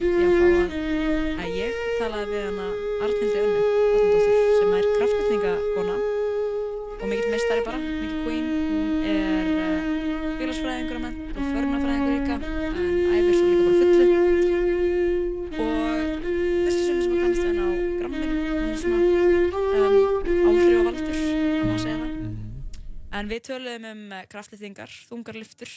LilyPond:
\new Staff \with { instrumentName = "viola" } { \time 4/4 \tempo 4 = 86 f'4 dis'4 ais'4 gis'4~ | gis'1~ | gis'2 ais'4 dis'4~ | dis'1~ |
dis'16 cis'4. dis'8 f'4.~ f'16~ | f'2~ f'16 dis'4 f'8.~ | f'2 dis'4 f'4 | g'4 f'4 dis'2 | }